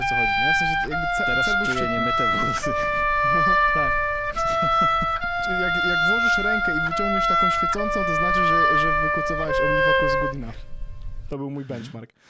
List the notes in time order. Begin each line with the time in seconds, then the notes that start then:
0.00 G5
0.90 F5
1.75 E5
2.62 D5
4.35 E5
5.19 F5
6.90 E5
7.76 D5
9.47 C5